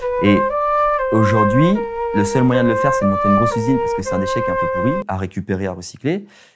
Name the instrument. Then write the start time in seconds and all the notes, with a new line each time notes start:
flute
0.00 B4
0.24 C5
0.50 D5
0.98 C5
1.74 A#4
2.52 C5
3.01 D5
3.51 A#4
4.05 C5